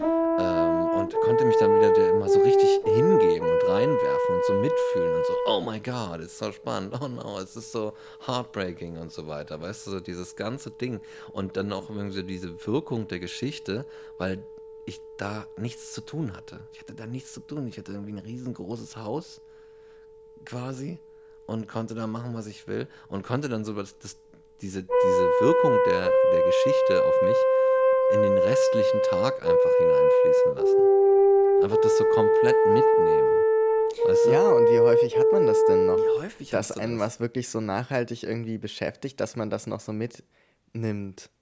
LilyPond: \new Staff \with { instrumentName = "horn" } { \time 4/4 \tempo 4 = 53 e'4 a'4 g'8 a'8 b'4~ | b'4 a'2.~ | a'1~ | a'1~ |
a'1~ | a'2 b'4 c''4~ | c''2 b'4 g'4 | a'2 ais'4 a'4 | }